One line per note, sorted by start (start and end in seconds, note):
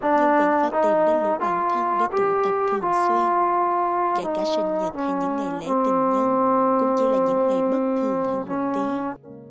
0.02 0.72 D4
0.72 1.40 D#4
1.40 2.10 F4
2.12 2.81 G4
2.81 4.23 F4
4.23 4.93 D#4
4.93 5.64 C#4
5.64 8.46 C4
8.46 9.16 C#4